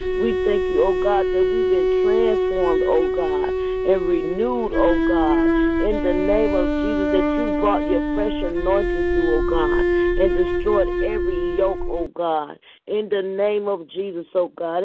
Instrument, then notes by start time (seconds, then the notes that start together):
viola
0.00 F#4
4.72 E4
5.88 D4
8.53 F4